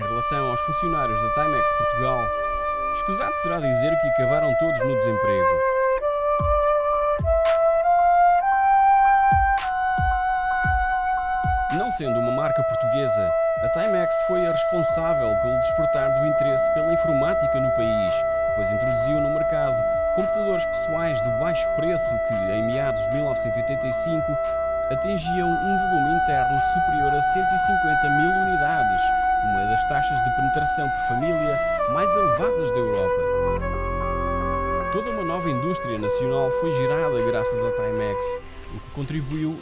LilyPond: \new Staff \with { instrumentName = "flute" } { \time 4/4 \tempo 4 = 50 d''2. e''4 | c''4 d''4 e''8 f''8 g''4 | fis''2 e''2~ | e''1~ |
e''1~ | e''4 fis''2.~ | fis''2 e''8 d''8 b'4 | cis''2 b'2 | }